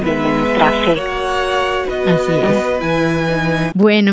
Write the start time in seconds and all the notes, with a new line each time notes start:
0.00 G#3 B3 B4 E5
0.91 A#3 C#5
0.97 F#4 F#5
1.86 B3 B4 D#5
2.79 E3 E4 G#5
3.28 D#4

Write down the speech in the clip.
bien de nuestra fe, Así Ah. es. Bueno,